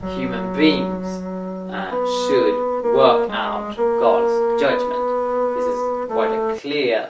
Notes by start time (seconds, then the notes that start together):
0.01 F#3
1.88 B3
2.82 A#3
3.27 G#3
3.77 A#3
4.67 B3
6.08 A3